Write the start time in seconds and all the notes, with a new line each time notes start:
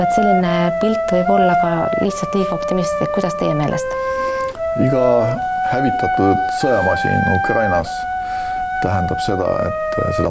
0.00 F5
0.43 E5
1.24 F5
1.64 E5
2.06 D5
3.70 C5
4.55 E5
5.35 F#5
6.59 G5
7.84 F#5
9.44 D#5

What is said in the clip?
et selline pilt võib olla ka lihtsalt liiga optimistlik, kuidas teie meelest? iga hävitatud sõjamasin Ukrainas tähendab seda, et seda